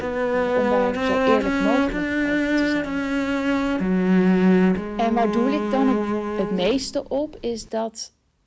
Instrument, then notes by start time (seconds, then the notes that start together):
cello
0.00 B3
0.94 C4
1.41 C#4
1.92 D4
2.84 C#4
3.80 F#3
4.76 G#3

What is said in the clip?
uh, om daar zo eerlijk mogelijk over te zijn. En waar doe ik dan het, meeste op, is dat